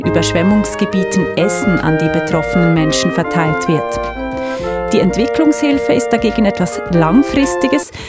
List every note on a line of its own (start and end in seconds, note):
0.00 0.46 G#2
0.00 1.39 D#4
0.00 0.90 G#4
0.00 0.71 C5
0.46 0.92 G#3
0.71 0.90 C#5
0.90 1.37 G3
0.90 1.37 A#4
0.90 1.37 D#5
1.37 1.83 F3
1.37 1.84 G#4
1.37 1.60 C5
1.37 1.84 F5
1.60 1.83 D5
1.84 2.31 D#3
1.84 2.53 A#4
1.84 2.30 D#5
1.84 2.30 G5
2.30 2.76 A#3
2.30 2.76 D5
2.30 2.76 F5
2.53 2.77 G#4
2.76 3.22 C4
2.76 3.22 G4
2.76 3.11 C5
2.76 3.22 D#5
3.11 3.21 A#4
3.21 3.47 D4
3.21 4.15 F4
3.21 3.67 A4
3.21 3.66 F5
3.47 3.69 C4
3.66 4.14 A#3
3.66 4.14 D5
3.66 4.58 G5
4.14 4.59 C4
4.14 4.61 E4
4.14 5.07 C5
4.59 5.05 F3
4.59 5.07 A4
4.59 6.93 F5
5.06 6.90 A#3
5.06 6.69 A#4
5.06 7.15 D5
6.71 6.94 G#4
6.91 7.14 D#4
6.91 7.40 G4
6.91 7.38 G5
7.15 7.38 E4
7.15 7.83 C5
7.38 7.83 F4
7.38 7.83 A5